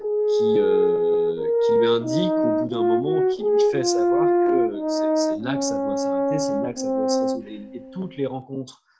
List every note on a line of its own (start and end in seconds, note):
0.00 1.35 G#4
1.37 2.00 A#4
2.00 2.68 D#4
2.70 3.02 F4
3.02 3.36 F#4
3.39 3.72 G#4
3.72 4.71 F4
4.71 5.38 D#4
5.39 6.74 C#4
6.74 7.42 C4